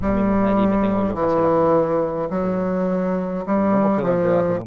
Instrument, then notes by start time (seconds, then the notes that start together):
bassoon
0.01 G3
1.13 E3
2.30 F#3
3.46 G3
4.01 F3